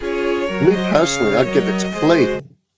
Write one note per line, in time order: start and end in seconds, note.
0.00 0.49 C#4
0.00 0.48 F4
0.00 0.47 G#4
0.00 0.70 C#5
0.47 0.97 F#3
0.47 0.95 F#4
0.47 0.71 A#4
0.70 0.95 C5
0.70 0.94 D#5
0.95 1.44 C#3
0.95 1.43 G#4
0.95 1.91 C#5
0.95 1.44 F5
1.43 1.92 F#3
1.43 1.91 A#4
1.43 2.40 D#5
1.92 2.40 G#3
1.92 2.15 G#4
1.92 2.40 C5
2.15 2.39 F#4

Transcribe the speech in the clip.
Me personally, I'd give it to Flea.